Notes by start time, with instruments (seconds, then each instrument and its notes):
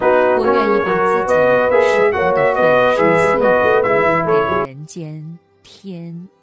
0.00 tuba B3, trombone D#4, horn F#4, trumpet B4
0.42 tuba A#3, trombone C#4, trumpet C#5
0.62 horn G#4
0.85 tuba F#3, trombone F#4, horn A#4
1.25 tuba B3, horn B4, trumpet D#5
1.70 tuba A#3, trombone G#4, trumpet E5
1.91 tuba G#3
2.11 tuba A#3, trombone F#4, horn C#5, trumpet F#5
2.36 trumpet E5
2.55 tuba B3, horn B4, trumpet D#5
2.96 tuba E3, trombone G#4, trumpet E5
3.22 tuba G#3
3.39 tuba B3, trombone F#4, trumpet D#5
3.62 tuba A3
3.83 tuba G#3, trombone E4, trumpet E5
4.03 tuba E3
4.24 tuba A3, horn A4, trumpet C#5
4.48 tuba F#3, horn G#4